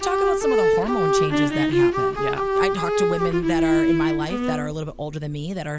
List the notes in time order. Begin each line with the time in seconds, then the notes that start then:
0.00 G4
0.41 A4
0.87 G4
1.30 D4
1.50 D#4
1.71 F4
1.93 G4
2.15 G#4
2.36 G4
2.76 G#4
3.19 G4
3.32 F4
3.42 E4
4.28 B3